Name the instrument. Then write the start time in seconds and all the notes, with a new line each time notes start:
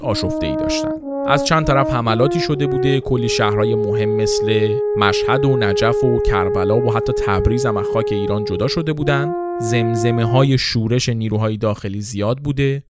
horn
0.00 D#4
1.00 C#4
1.51 D#4
2.04 F4
2.50 F#4
3.01 G#4
8.99 F4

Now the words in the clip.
آشفته ای داشتن. از چند طرف حملاتی شده بوده کلی شهرهای مهم مثل مشهد و نجف و کربلا و حتی تبریز هم از خاک ایران جدا شده بودن. زمزمه های شورش نیروهای داخلی زیاد بوده.